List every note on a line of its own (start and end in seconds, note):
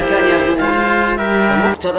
0.00 0.56 A#3
0.00 0.58 E4
0.00 0.58 G4
0.00 0.57 C5
0.57 1.18 G#3
0.57 1.18 F4
0.57 1.17 C5
0.57 1.16 F5
1.16 1.74 G3
1.16 1.74 G4
1.16 1.74 A#4
1.16 1.74 E5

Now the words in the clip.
كان يزول فمقتضى